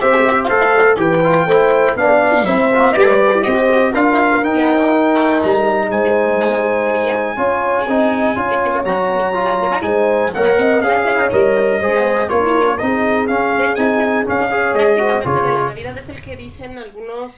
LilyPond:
<<
  \new Staff \with { instrumentName = "trumpet" } { \time 4/4 \tempo 4 = 122 e''4 f''4 g''2 | f''4 e''4 d''4 dis''4 | f''4 g''2 ais''4 | gis''1~ |
gis''2 ais''2 | gis''4 fis''4 f''4 dis''4~ | dis''4 cis''4 dis''4 f''4 | gis''4 f''4 dis''4 cis''4 | }
  \new Staff \with { instrumentName = "horn" } { \time 4/4 c''2 b'4 c''4 | d''4 c''4 b'4 c''4 | ais'1 | c''2. cis''4 |
dis''4 cis''2. | c''4 cis''8 dis''8 f''8 cis''4. | c''4 ais'4 gis'2~ | gis'4. cis''4 c''8 gis'4 | }
  \new Staff \with { instrumentName = "trombone" } { \time 4/4 g'4 a'4 g'8 f'8 e'4 | d'4 e'8 f'8 g'2 | f'4 dis'2.~ | dis'2. f'4 |
dis'4 f'4 fis'4 f'4 | dis'4 ais'4 gis'4 ais'4 | gis'4 f'4 dis'4 cis'4 | dis'4 cis'8 gis'4 fis'8 f'4 | }
  \new Staff \with { instrumentName = "tuba" } { \time 4/4 c'4 a4 e4 a4 | b4 c'4 g4 c'4 | d'4 dis'2 g4 | gis2. cis'4 |
c'4 cis'4 fis2 | gis4 ais8 c'8 cis'4 g4 | gis4 ais4 c'4 cis'4 | c'4 cis'4 gis4 cis4 | }
>>